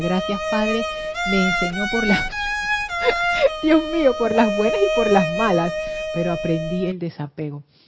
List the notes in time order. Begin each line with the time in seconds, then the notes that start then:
0.00 D#5
1.14 F5
1.72 F#5
2.31 G#5
2.88 F5
3.46 D#5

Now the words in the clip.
Gracias, Padre, me enseñó por las, Dios mío, por las buenas y por las malas, pero aprendí el desapego.